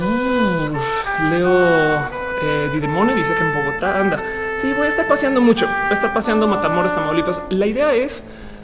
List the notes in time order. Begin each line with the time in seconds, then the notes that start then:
0.00 B4
0.73 A4
1.04 G4
1.43 F#4
2.10 B4
2.81 A4
3.82 G4
4.16 A4
5.55 G4
6.22 D4